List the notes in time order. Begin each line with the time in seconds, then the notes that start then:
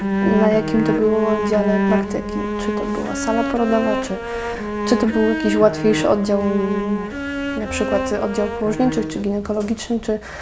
0.00 G3
0.52 D#3
1.02 G#3
1.55 G3
2.04 G#3
3.07 C#4
3.56 C4
4.06 A#3
4.58 G#3
5.10 D#4
5.61 D#3
6.10 G#3
7.11 C#4
7.64 C4
8.14 A#3
8.64 D#3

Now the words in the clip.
na jakim to było oddziale praktyki, czy to była sala porodowa, czy, czy to był jakiś łatwiejszy oddział, na przykład oddział położniczy, czy ginekologiczny, czy